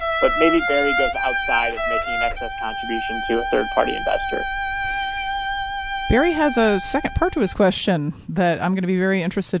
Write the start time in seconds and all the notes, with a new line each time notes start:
0.00 E5
0.58 F5
1.13 G5
1.76 E5
2.04 F5
2.35 G5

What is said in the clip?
But maybe Barry goes outside of making an excess contribution to a third party investor. Barry has a second part to his question that I'm going to be very interested